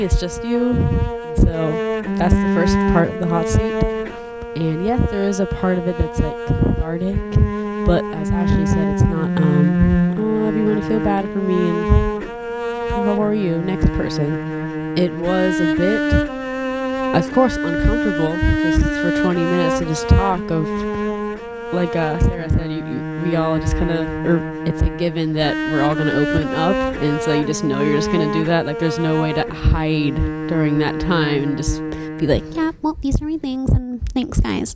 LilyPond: \new Staff \with { instrumentName = "cello" } { \time 4/4 \tempo 4 = 59 ais4. a8 g4 a4 | ais2. gis4 | g4 f4 dis4 gis4 | ais4 dis2 dis'8 d'8 |
c'4 d'4 dis'8 d'8 c'8 ais8 | gis4 ais4 dis2~ | dis4 dis'8 d'8 c'8 ais8 gis4 | ais4 dis2. | }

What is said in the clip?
It's just you, and so that's the first part of the hot seat. And yes, there is a part of it that's like cathartic, but as Ashley said, it's not um oh everyone feel bad for me and how are you next person. It was a bit of course uncomfortable just for 20 minutes to just talk of like uh, Sarah said, you, you, we all just kind of, or it's a given that we're all going to open up. And so you just know you're just going to do that. Like there's no way to hide during that time and just be like, yeah, well, these are my things and thanks, guys.